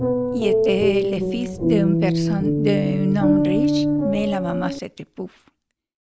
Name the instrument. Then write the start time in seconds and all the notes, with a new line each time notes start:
tuba
0.00 B3
0.39 A3
0.80 G3
1.18 F#3
1.60 E3
2.39 D3
3.20 D4
3.99 C#4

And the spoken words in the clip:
il était le fils d'une personne, d'un homme riche, mais la maman c'était pauvre.